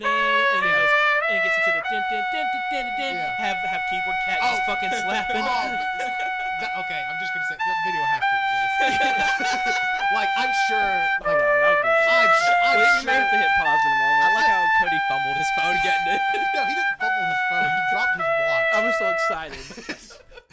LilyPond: \new Staff \with { instrumentName = "trumpet" } { \time 4/4 \tempo 4 = 99 cis''4 d''4 e''4 fis''4~ | fis''1~ | fis''1~ | fis''8 a''4 g''2 fis''8~ |
fis''8 g''2 d''4 e''8~ | e''8 f''4 g''4 a''4.~ | a''8 g''2.~ g''8 | fis''2 e''2 | }